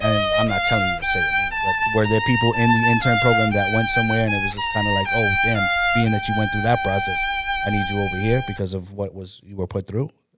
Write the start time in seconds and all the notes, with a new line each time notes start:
0.00 D#5
0.48 F5
1.01 G5
1.50 A5
2.03 A#5
2.53 A5
3.01 F5
3.50 G5
4.27 G#5
4.56 A#5
5.05 G5
5.54 F5
6.05 G5